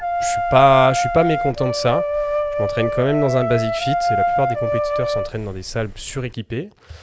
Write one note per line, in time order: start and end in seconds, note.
0.00 1.52 F5
1.55 3.05 D5
3.05 3.79 E5
3.79 4.54 F5
4.54 5.30 D5